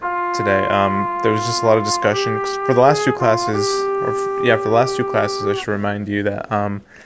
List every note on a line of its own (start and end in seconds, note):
0.02 2.11 F4
2.11 2.82 G4
2.83 3.18 G#4
3.18 3.53 F4
3.53 5.65 G4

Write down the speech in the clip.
today. Um, there was just a lot of discussion for the last two classes, or yeah, for the last two classes. I should remind you that um,